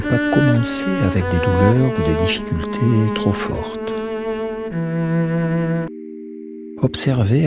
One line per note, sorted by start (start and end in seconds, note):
0.02 0.56 D4
0.56 1.15 C#4
1.20 1.75 B3
1.75 2.34 A3
2.36 3.54 G#3
3.54 4.71 A3
4.71 5.88 E3